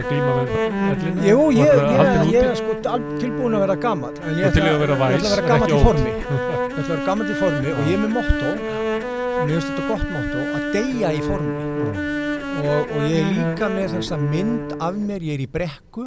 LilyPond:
\new Staff \with { instrumentName = "cello" } { \time 4/4 \tempo 4 = 128 b4 a8 g8 fis8 e8 d4 | g4 a4 d2~ | d4 d'4~ d'16 cis'4 b8.~ | b16 a4 b4 cis'4 d'8.~ |
d'16 cis'4 d'4 a4 b8.~ | b16 cis'4 d'2 d8.~ | d4. d'4 cis'8 b8 a8 | g8 e8 a8 a,8 d2 | }